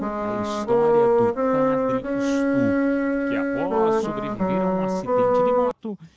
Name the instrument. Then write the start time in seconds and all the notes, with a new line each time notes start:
bassoon
0.00 G#3
0.66 A#3
1.34 C4
2.02 C#4
3.69 A3
4.01 G#3
4.38 F#3
5.04 B3